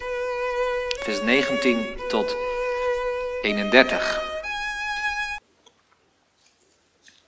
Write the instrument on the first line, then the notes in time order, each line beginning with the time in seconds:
violin
0.00 B4
0.97 C#5
1.98 B4
3.46 D#5
4.43 G#5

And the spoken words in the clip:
vers 19 tot 31.